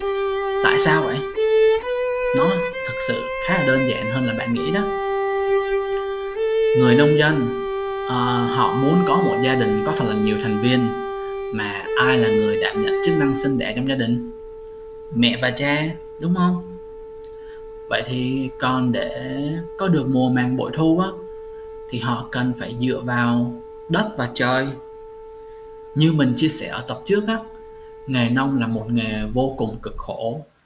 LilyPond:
\new Staff \with { instrumentName = "violin" } { \time 4/4 \tempo 4 = 66 g'4. a'8 b'4 c''4~ | c''4 g'2 a'4 | g'1~ | g'4 a'4 g'4 a'4~ |
a'1~ | a'1~ | a'1~ | a'1 | }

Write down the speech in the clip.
Tại sao vậy? Nó thực sự khá là đơn giản hơn là bạn nghĩ đó người nông dân uh, họ muốn có một gia đình có thật là nhiều thành viên mà ai là người đảm nhận chức năng sinh đẻ trong gia đình? Mẹ và cha đúng không? Vậy thì còn để có được mùa màng bội thu á thì họ cần phải dựa vào đất và trời. Như mình chia sẻ ở tập trước á nghề nông là một nghề vô cùng cực khổ